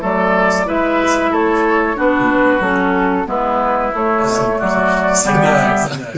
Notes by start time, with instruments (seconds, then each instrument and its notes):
0.00 bassoon F#3, clarinet A3, oboe A4, flute D5
0.65 bassoon G#3, clarinet E4, oboe B4, flute E5
1.31 bassoon A3, oboe A4, flute C#5
1.95 bassoon B3, clarinet D4, oboe F#4, flute B4
2.59 bassoon F#3, clarinet C#4, flute A4
3.25 bassoon G#3, clarinet B3, oboe E4, flute B4
3.93 bassoon A3, clarinet A3, flute C#5
4.59 bassoon F#3, oboe F#4, flute D5
5.23 bassoon G3, clarinet B3, oboe G4
5.54 flute E5